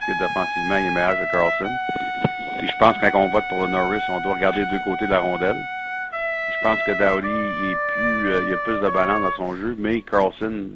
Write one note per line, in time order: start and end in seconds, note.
0.00 1.08 G#5
1.08 1.62 E5
1.63 6.12 F#5
6.12 7.21 E5
7.22 8.85 D5
8.85 9.39 C#5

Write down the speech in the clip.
que défensivement, il est meilleur que Carlson. Puis je pense que quand on vote pour le Norris, on doit regarder deux côtés de la rondelle. Je pense que Dowdy il est plus, il a plus de balance dans son jeu, mais Carlson,